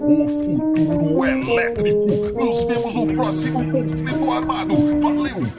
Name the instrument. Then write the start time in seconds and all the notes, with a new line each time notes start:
tuba
0.00 D4
0.58 D#4
0.87 D4
1.14 C4
1.47 A#3
1.75 G#3
2.35 A#3
2.92 D#3
4.11 D#4
4.69 D4